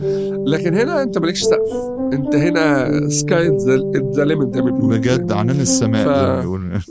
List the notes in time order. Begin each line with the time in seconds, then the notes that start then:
0.00 G3
1.42 A3
1.70 B3
1.97 C4
2.25 D4
2.84 D3
3.43 G3
4.52 C4
5.10 F3
5.65 C4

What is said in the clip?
لكن هنا أنت مالكش سقف. أنت هنا sky the limit زي ما بيقولوا. بجد عنان السماء ف- زي ما بيقولوا.